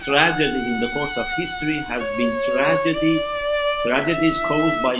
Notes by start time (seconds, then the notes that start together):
0.00 F#5
1.99 C#5
2.93 D5
3.96 E5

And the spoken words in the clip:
tragedies in the course of history has been tragedy, tragedies caused by